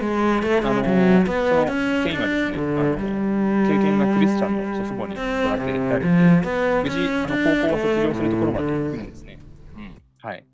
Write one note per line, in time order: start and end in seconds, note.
0.00 0.42 G#3
0.42 0.62 A3
0.62 0.83 G#3
0.85 1.26 F#3
1.26 1.67 B3
1.67 2.10 C#4
2.11 2.53 D4
2.55 2.97 D3
2.97 5.16 G3
5.16 5.58 C4
5.58 6.00 C3
6.02 6.43 F3
6.43 6.85 B3
6.87 7.28 C#4
7.28 7.69 D4
7.69 8.11 A3
8.12 8.54 A2
8.56 8.98 D3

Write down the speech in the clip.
あのそのケインはですね、あの経験なクリスチャンの祖父母に育てられて、無事、あの高校は卒業するところまで行くんですね。うん、はい。